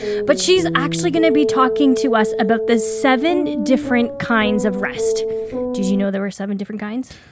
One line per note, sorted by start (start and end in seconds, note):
0.00 0.26 G#3
0.26 0.54 F#3
0.55 1.10 E3
1.14 3.28 A3
3.28 3.83 D4
3.84 4.39 C#4
4.40 4.95 B3
4.95 5.50 A3
5.51 6.05 B3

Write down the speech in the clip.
But she's actually going to be talking to us about the seven different kinds of rest. Did you know there were seven different kinds?